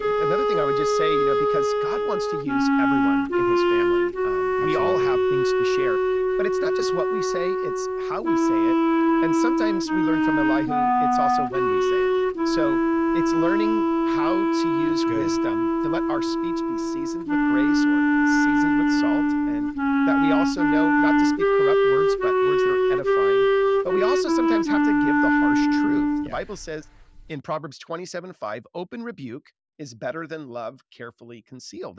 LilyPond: \new Staff \with { instrumentName = "clarinet" } { \time 4/4 \tempo 4 = 73 gis'2. cis'4 | f'4 fis'2.~ | fis'2 e'2 | dis'4 b4 fis'4 e'4~ |
e'1~ | e'4 d'2. | cis'4 d'4 g'4 fis'4 | g'4 fis'8 e'8 d'2 | }